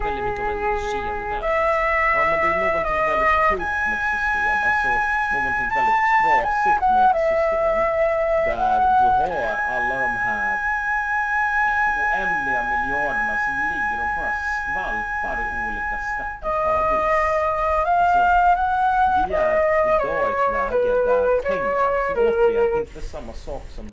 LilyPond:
\new Staff \with { instrumentName = "flute" } { \time 4/4 \tempo 4 = 84 gis'2 e''2 | dis''4 gis''2. | a''4 gis''8 fis''8 e''2 | fis''4 gis''2.~ |
gis''1~ | gis''2. dis''4~ | dis''4 f''4 fis''4 dis''4 | cis''4 b'4 cis''4 ais'4 | }